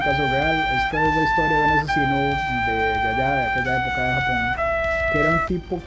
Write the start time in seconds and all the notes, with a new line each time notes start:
0.00 G5
0.92 A5
1.87 G5
3.65 F#5
4.57 E5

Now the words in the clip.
caso real. Esta es la historia de un asesino de, de allá, de aquella época de Japón, que era un tipo